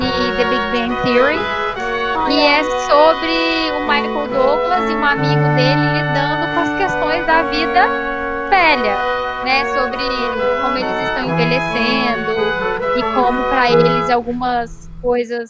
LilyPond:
<<
  \new Staff \with { instrumentName = "oboe" } { \time 4/4 \tempo 4 = 136 cis''2 dis''4 e''4 | fis''4 dis''2.~ | dis''4.~ dis''16 e''2 fis''16~ | fis''1~ |
fis''2.~ fis''8 dis''8~ | dis''4. cis''4 dis''4 e''8~ | e''8 fis''4 gis''2 fis''8~ | fis''4 e''8 cis''8 dis''4 e''4 | }
  \new Staff \with { instrumentName = "oboe" } { \time 4/4 ais'2 b'2 | cis''4 b'2.~ | b'2~ b'8. a'4~ a'16~ | a'2.~ a'8 b'8~ |
b'8 cis''2. b'8~ | b'4. cis''4 b'4.~ | b'8 a'4 gis'4 cis''4. | b'4 e''4 b'2 | }
  \new Staff \with { instrumentName = "trombone" } { \time 4/4 fis'2. gis'4 | fis'1~ | fis'4.~ fis'16 b4 cis'4 d'16~ | d'1~ |
d'8 cis'2. fis'8~ | fis'2.~ fis'8 b8 | cis'8 dis'4 e'2 fis'8 | gis'8 a'8 b'8 a'16 gis'16 fis'4 gis'4 | }
  \new Staff \with { instrumentName = "double bass" } { \time 4/4 fis2 b8 ais8 gis4 | ais4 b2.~ | b8. a4 gis4 a4 d16~ | d2~ d8. d'8. b8~ |
b8 ais2. b8~ | b4. ais4 b8 ais8 gis8~ | gis8 fis4 e4 a4. | gis8 fis8 gis8 a8 b4 e4 | }
>>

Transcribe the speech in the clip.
e The Big Bang Theory. E Olha, é sobre o Michael Douglas e um amigo dele lidando com as questões da vida velha, né? Sobre como eles estão envelhecendo e como para eles algumas coisas